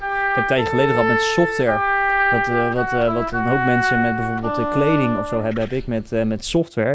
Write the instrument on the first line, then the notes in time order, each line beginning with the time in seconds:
oboe
0.00 G4
0.57 A4
1.66 G4
2.76 F#4
3.06 E4
3.31 F#4
4.41 D4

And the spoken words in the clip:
Ik heb een tijdje geleden gehad met software. Wat, eh, wat, eh, wat een hoop mensen met bijvoorbeeld eh, kleding of zo hebben, heb ik met, met software.